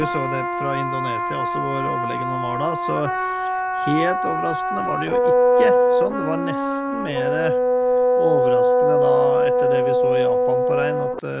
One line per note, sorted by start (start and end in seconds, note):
0.00 3.04 F4
3.04 5.07 F#4
5.09 6.09 B3
6.09 7.11 C#4
7.11 11.18 B3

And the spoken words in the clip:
Vi så det fra Indonesia også, hvor overlegen han var da. Så helt overraskende var det jo ikke sånn. Det var nesten mer overraskende da etter det vi så i Japan på regn, at